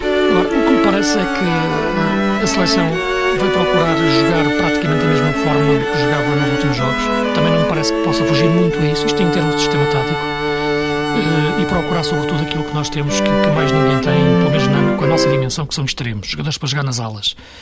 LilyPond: <<
  \new Staff \with { instrumentName = "violin" } { \time 4/4 \tempo 4 = 124 d''4 e''4 fis''2 | e''2 fis''4 d''4 | e''4 fis''4 e''2 | fis''2 e''4 d''4 |
cis''2 fis''2~ | fis''1~ | fis''2. d''4 | e''4 d''2 c''4 | }
  \new Staff \with { instrumentName = "violin" } { \time 4/4 a'2. b'4~ | b'4 a'4 cis''4 b'4 | a'2 gis'4 a'4~ | a'2 b'2 |
a'1~ | a'1~ | a'2. b'4 | g'4 a'4 g'8 f'8 e'4 | }
  \new Staff \with { instrumentName = "viola" } { \time 4/4 fis'4 e'4 d'2~ | d'4 cis'4 fis'2 | e'4 d'4 b4 cis'4 | d'2 b2 |
e'2 d'2~ | d'1~ | d'1 | c'2 b4 g4 | }
  \new Staff \with { instrumentName = "cello" } { \time 4/4 d'4 cis'4 d'8 cis'8 b8 a8 | g4 a4 ais4 b4 | cis'4 d'2 a4 | d'4 cis'4 gis2 |
a2 d2~ | d1~ | d2. g4 | c'4 f4 g4 c4 | }
>>